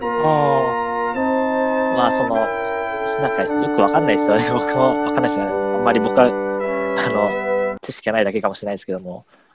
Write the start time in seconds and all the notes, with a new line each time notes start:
0.00 A#3 F4 A#4 A#5
1.14 C4 D#4 C5 A5
2.31 C#4 E4 A#4 G5
2.89 A4
3.46 D4 F#5
5.47 G3 B4
6.59 C#4 E5
7.23 B3